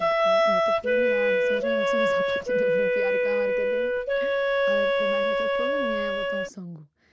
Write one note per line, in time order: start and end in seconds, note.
0.00 0.81 E5
0.84 1.61 B4
1.61 2.43 C#5
2.46 4.07 B4
4.07 6.49 C#5